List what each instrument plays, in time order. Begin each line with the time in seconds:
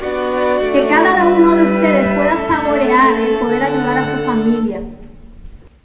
0.00 cello B3, viola D4, violin F#4 D5
0.60 cello A3
1.14 cello G3, violin B4 E5
2.29 cello A3, viola C#4
2.37 violin A4
3.46 cello D3, viola A3, violin F#5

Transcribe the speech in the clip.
Que cada uno de ustedes pueda saborear el poder ayudar a su familia.